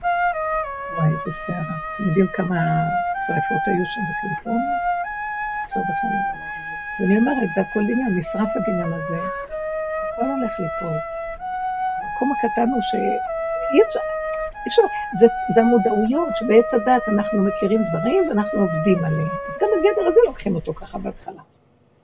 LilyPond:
\new Staff \with { instrumentName = "flute" } { \time 4/4 \tempo 4 = 95 f''8 dis''8 cis''4 dis''2 | f''4 g''4 gis''4 f''4 | gis''4 g''4 gis''2~ | gis''4 e''4 cis''4 dis''4 |
e''2 fis''4 gis''4 | fis''4 e''4 dis''4 gis''4 | fis''4. e''8 dis''2 | e''4 dis''4 cis''4 dis''4 | }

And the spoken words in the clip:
וואי, איזה סערה. אתם יודעים כמה שרפות היו שם בקליפורניה? עכשיו בכלל לא. אז אני אומרת, זה הכל דמיון, נשרף הדמיון הזה, הכל הולך ליפול. המקום הקטן הוא שאי אפשר, אפשר, זה, זה המודעויות שבעץ הדת אנחנו מכירים דברים ואנחנו עובדים עליהם. אז גם הגדר הזה לוקחים אותו ככה בהתחלה.